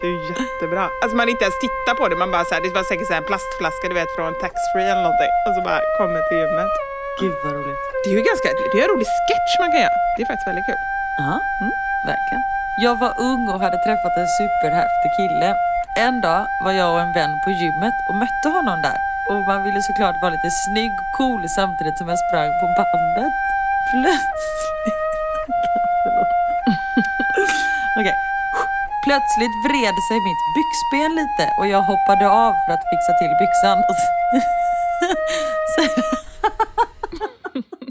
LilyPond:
\new Staff \with { instrumentName = "flute" } { \time 4/4 \tempo 4 = 53 c''1 | f''4 dis''4 cis''4 c''4 | f''4 g''2. | f''2 g''2~ |
g''2.~ g''8 f''8~ | f''8 g''4 dis''4 f''4 g''8~ | g''4. gis''8 ais''4. gis''8 | g''4 f''2 dis''4 | }